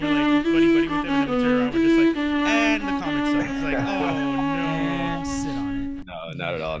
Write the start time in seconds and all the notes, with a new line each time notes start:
0.01 D4
0.44 E4
0.88 D4
1.06 C#4
1.26 B3
1.73 E4
2.14 D4
2.80 C#4
3.04 D4
3.45 C#4